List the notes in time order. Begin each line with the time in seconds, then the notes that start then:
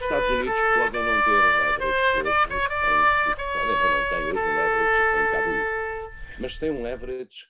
0.00 B4
0.46 A4
0.93 D5
1.79 C5
2.24 D5
2.49 C#5
2.69 D5
3.37 C#5
4.34 A4